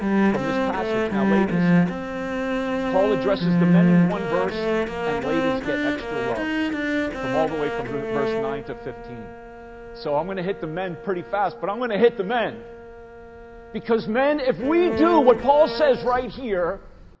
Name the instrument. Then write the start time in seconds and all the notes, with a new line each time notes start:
cello
0.00 G3
0.35 C4
0.75 A3
1.10 G3
1.50 F3
1.89 C4
3.39 F3
4.11 A#3
4.50 A3
4.87 A#3
5.22 C4
5.64 D4
5.99 A#3
6.36 D#4
6.72 D4
7.13 C4
7.48 A#3
7.86 A3
8.59 A#3
14.64 A3
15.40 A#3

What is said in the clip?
from this passage. Now, ladies, Paul addresses the men in one verse, and ladies get extra love from all the way from verse 9 to 15. So I'm going to hit the men pretty fast, but I'm going to hit the men. Because men, if we do what Paul says right here,